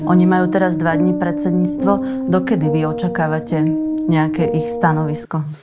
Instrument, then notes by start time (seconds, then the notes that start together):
tuba
0.00 D#4
0.90 D4
1.78 C4
2.62 A#3
3.49 D#4
4.37 A#3